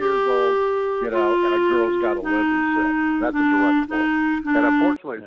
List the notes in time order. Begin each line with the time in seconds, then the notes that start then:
0.00 G4
1.11 F4
2.21 D#4
3.31 D4
3.87 D#4
4.42 D4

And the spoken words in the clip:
years old, you know, and a girl's got to live, he said. That's a direct quote. And unfortunately,